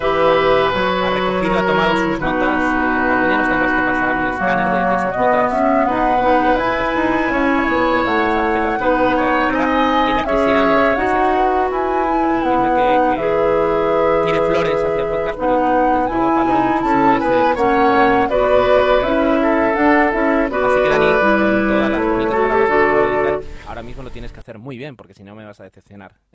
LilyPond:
<<
  \new Staff \with { instrumentName = "flute" } { \time 4/4 \tempo 4 = 82 e''4 cis''2 b'4~ | b'2 cis''4 dis''8 e''8 | fis''4 gis''2 fis''4~ | fis''4 gis''4 e''4 fis''4 |
gis''4 fis''4 e''2~ | e''4 fis''4 gis''4 a''8 gis''8 | fis''4 d''4 e''4 fis''8 e''8 | d''2 cis''4 d''4 | }
  \new Staff \with { instrumentName = "oboe" } { \time 4/4 b'2 ais'4 fis'4~ | fis'1 | b'2 cis''2 | b'8 cis''8 dis''4 cis''4. b'8~ |
b'1~ | b'2. a'8 b'8 | cis''4 b'4. a'4. | b'2~ b'8 a'4. | }
  \new Staff \with { instrumentName = "clarinet" } { \time 4/4 g'4 fis'4. e'8 dis'4~ | dis'2 ais4 b4~ | b8 dis'8 e'2. | dis'2 gis'4 fis'4~ |
fis'8 e'4 dis'8 gis'2~ | gis'4 dis'4 e'2 | cis'4 fis'4 e'4 d'8 e'8 | fis'4 e'4. fis'16 g'16 fis'4 | }
  \new Staff \with { instrumentName = "bassoon" } { \time 4/4 e4 fis2 b,4~ | b,2 fis4 b8 cis'8 | dis'8 b8 e'8 dis'8 cis'8 b8 a4 | b4 c'4 cis'4 dis'4 |
e'4 b4 e2~ | e4 b4 e'8 dis'8 cis'8 b8 | ais4 b4 cis'4 d'8 cis'8 | b8 a8 g4 a4 d4 | }
>>